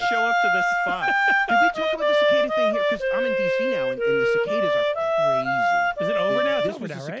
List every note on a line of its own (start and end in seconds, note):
0.00 0.98 F5
1.00 1.47 G5
1.47 1.72 F5
1.73 1.98 D#5
1.98 2.48 D5
2.48 2.72 D#5
2.72 2.97 D5
2.99 3.97 C5
3.97 4.46 A#4
4.46 4.95 D5
4.95 5.44 E5
5.44 5.94 F5
5.95 6.69 D5